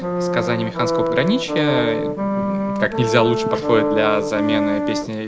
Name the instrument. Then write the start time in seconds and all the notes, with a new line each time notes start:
bassoon
0.00 F3
0.73 E3
1.46 D3
2.15 G3
2.90 A3
3.60 D3
4.32 D4